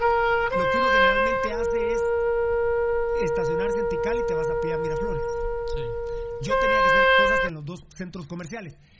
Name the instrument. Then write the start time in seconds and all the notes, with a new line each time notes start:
oboe
0.00 A#4
0.50 C5
1.50 A#4
6.49 C5